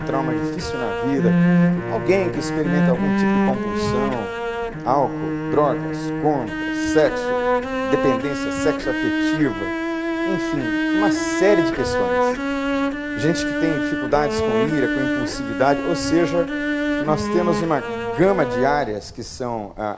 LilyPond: \new Staff \with { instrumentName = "cello" } { \time 4/4 \tempo 4 = 102 dis4 ais4 f4 ais,4 | dis8 f8 g4 gis4 ais4 | dis2. dis'4 | b4 c'4 cis'4 dis'4 |
e'2 dis'4 e'4 | b4 cis'4 d'2 | a4 d'4 cis'2 | d'4 gis4 ais4 b4 | }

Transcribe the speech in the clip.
trauma difícil na vida, alguém que experimenta algum tipo de compulsão, álcool, drogas, compras, sexo, dependência sexo afetiva, enfim, uma série de questões. Gente que tem dificuldades com ira, com impulsividade, ou seja, nós temos uma gama de áreas que são ah,